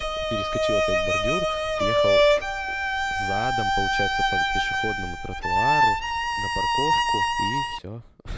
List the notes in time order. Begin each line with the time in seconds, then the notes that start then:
0.00 D#5
1.79 D5
2.41 G5
5.42 A5
6.01 A#5